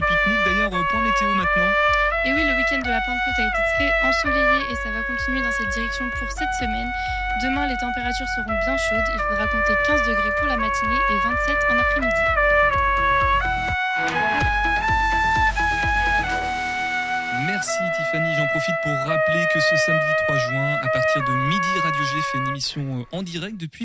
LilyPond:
\new Staff \with { instrumentName = "trumpet" } { \time 4/4 \tempo 4 = 85 d''4 cis''4 d''4 e''4 | fis''4 e''4 d''8 cis''4.~ | cis''4 fis''2. | e''4 d''2 cis''4 |
d''4 e''8 d''8 cis''4 fis''4 | gis''4 a''4 gis''4 fis''4~ | fis''4 e''2 dis''4~ | dis''4 e''8 dis''8 cis''2 | }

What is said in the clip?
pique-nique. D'ailleurs, euh, point météo maintenant. Et oui, le week-end de la Pentecôte a été très ensoleillé et ça va continuer dans cette direction pour cette semaine. Demain, les températures seront bien chaudes. Il faudra compter 15 degrés pour la matinée et 27 en après-midi. Merci Tiffany, j'en profite pour rappeler que ce samedi 3 juin, à partir de midi, Radio G fait une émission euh, en direct depuis